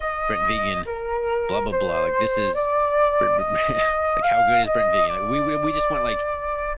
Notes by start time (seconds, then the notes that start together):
0.00 D#5
0.85 A#4
1.71 C5
2.54 D5
3.38 D#5
4.22 F5
4.65 D#5
5.07 D5